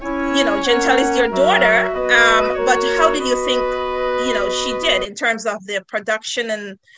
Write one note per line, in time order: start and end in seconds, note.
0.00 0.65 C#4
0.00 0.64 E4
0.00 1.25 C#5
0.00 0.64 G#5
0.64 1.30 A#3
0.64 1.28 C#4
0.64 1.27 F#5
1.25 1.92 F#3
1.25 5.06 F#4
1.25 1.88 A#4
1.25 1.94 E5
1.92 2.56 B3
1.92 2.53 B4
1.92 2.55 D#5
2.53 3.18 A#3
2.53 3.17 C#5
2.53 3.18 C#5
3.18 5.06 B3
3.18 5.06 B4
3.18 5.06 D#5